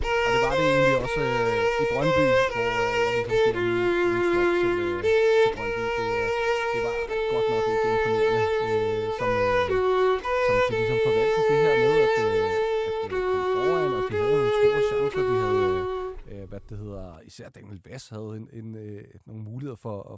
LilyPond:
\new Staff \with { instrumentName = "violin" } { \time 4/4 \tempo 4 = 119 ais'4 c''4 ais'2 | c''4 ais'4. a'8 f'4~ | f'2 a'4 ais'4~ | ais'2 a'2~ |
a'2~ a'16 b'4 fis'8.~ | fis'16 b'4 a'2~ a'8.~ | a'2 fis'2 | gis'2 fis'2 | }